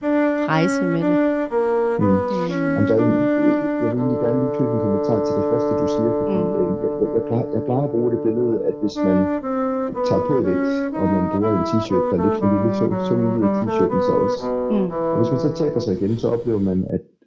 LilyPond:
\new Staff \with { instrumentName = "bassoon" } { \time 4/4 \tempo 4 = 121 d'4 cis'4 d'4 ais4 | b4 cis'4 d'2 | d1~ | d1~ |
d2 d'4 c'4 | b4 cis'4 dis'4 e'4 | b8 a8 g4 fis4 g8 a8 | b4 b,4 e2 | }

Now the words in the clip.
rejse med det? Mm. Mm. Jamen, der er, jeg vil egentlig gerne lige knytte en kommentar til det første, du siger, fordi mm. øh, jeg, jeg, jeg, plejer, jeg plejer at bruge det billede, at hvis man tager på i vægt, og man bruger en t-shirt, der er lidt for lille, så, så udvider t-shirten sig også. Mm. Og hvis man så taber sig igen, så oplever man, at,